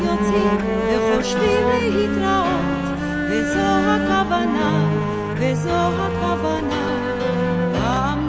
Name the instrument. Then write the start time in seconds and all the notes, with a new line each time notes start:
cello
0.00 G#3
0.60 A3
1.21 B3
1.81 C#4
2.98 D4
4.17 G#3
5.37 A#3
6.61 B3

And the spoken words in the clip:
יוצאים וחושבים להתראות, וזו הכוונה, וזו הכוונה. פעם